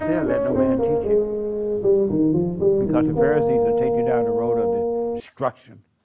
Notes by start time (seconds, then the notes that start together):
0.00 D#4
0.27 C#4
0.54 C4
0.78 A#3
1.03 G#3
1.83 G3
2.09 D#3
2.33 F3
2.60 G3
2.85 D#3
3.15 A#3